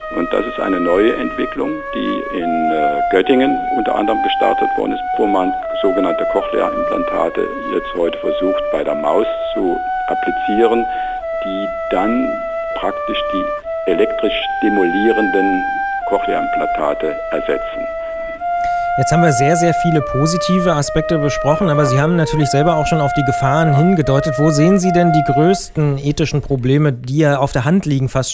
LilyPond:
\new Staff \with { instrumentName = "flute" } { \time 4/4 \tempo 4 = 75 dis''2 cis''4 f''4 | fis''4 g''4 fis''4 e''4 | d''4 cis''4 d''4 e''4 | fis''2 e''2 |
d''4 e''4 g''2 | f''4 e''2 f''4~ | f''4 d''4 dis''4 d''8 ais'8 | f''2 dis''4 f''4 | }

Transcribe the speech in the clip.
Und das ist eine neue Entwicklung, die in äh, Göttingen unter anderem gestartet worden ist, wo man sogenannte Cochlea-Implantate jetzt heute versucht, bei der Maus zu applizieren, die dann praktisch die elektrisch stimulierenden Cochlea-Implantate ersetzen. Jetzt haben wir sehr, sehr viele positive Aspekte besprochen, aber Sie haben natürlich selber auch schon auf die Gefahren ja. hingedeutet. Wo sehen Sie denn die größten ethischen Probleme, die ja auf der Hand liegen, fast